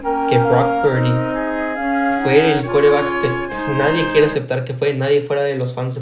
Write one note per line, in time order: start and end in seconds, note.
0.00 0.91 A#3
0.00 0.87 C#4
0.00 1.33 A#4
0.00 0.43 G5
0.43 0.87 F5
0.89 1.78 C4
0.89 1.75 D#4
0.89 1.75 D#5
1.33 2.62 G#4
1.75 2.18 C#4
1.75 2.65 C#4
1.75 2.17 F5
2.17 2.61 D#4
2.17 2.60 F#5
2.62 3.50 C#3
2.62 3.51 F4
2.62 3.48 C#5
2.62 4.35 G#5
3.48 4.35 G#3
3.48 4.35 D#4
3.48 4.35 C5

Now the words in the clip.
que Brock Purdy fue el quarterback que nadie quiere aceptar que fue, nadie fuera de los fans de